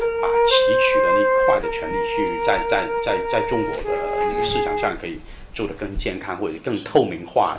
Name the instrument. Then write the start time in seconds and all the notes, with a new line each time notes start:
flute
0.00 A#4
0.51 C5
1.62 A#4
3.83 G#4